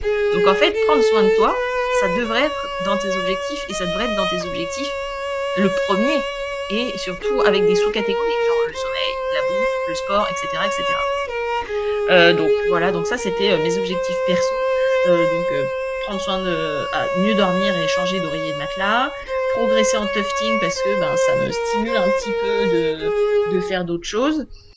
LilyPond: \new Staff \with { instrumentName = "violin" } { \time 4/4 \tempo 4 = 81 gis'4 a'4 b'4 cis''4~ | cis''4 dis''4 cis''2~ | cis''4.~ cis''16 gis'4 ais'4 c''16~ | c''4.~ c''16 cis''4. ais'8 gis'16~ |
gis'4.~ gis'16 ais'4 c''4~ c''16~ | c''4.~ c''16 cis''2~ cis''16~ | cis''2 c''4 cis''4 | c''4 ais'8 c''8 ais'4 gis'4 | }